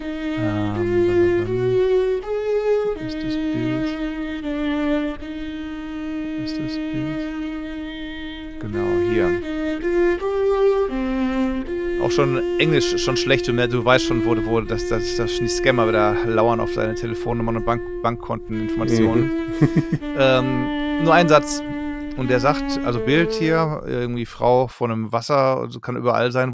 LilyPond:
\new Staff \with { instrumentName = "viola" } { \time 4/4 \tempo 4 = 81 dis'4 f'4 fis'4 gis'4 | dis'2 d'4 dis'4~ | dis'2.~ dis'8. f'16~ | f'8. dis'8 f'8 g'4 c'4 f'16~ |
f'2~ f'8. e'4 f'16~ | f'1~ | f'4 e'2 d'4~ | d'2 cis'4 a4 | }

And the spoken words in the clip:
Ähm, bam, bam, bam. Wo ist das Bild? Wo ist das Bild? Genau, hier. Auch schon Englisch schon schlecht, du, du weißt schon, wo, wo das, das, das die Scammer wieder lauern auf seine Telefonnummern und Bank, Bankkonteninformationen. Mhm. ähm, nur ein Satz. Und der sagt, also Bild hier, irgendwie Frau von einem Wasser, also kann überall sein,